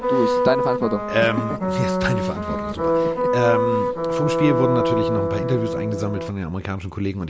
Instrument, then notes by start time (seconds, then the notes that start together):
bassoon
0.00 B3
0.80 G#3
1.59 F#3
2.34 G#3
2.76 E3
3.14 B3
3.95 E3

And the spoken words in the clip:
Du, ist deine Verantwortung. Ähm, ist deine Verantwortung, super. ähm, vom Spiel wurden natürlich noch ein paar Interviews eingesammelt von den amerikanischen Kollegen und